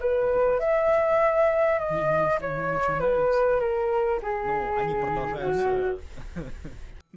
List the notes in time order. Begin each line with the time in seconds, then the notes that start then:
0.00 B4
0.59 E5
1.79 D#5
2.41 C#5
2.99 B4
3.60 A#4
4.22 G#4
5.37 F#4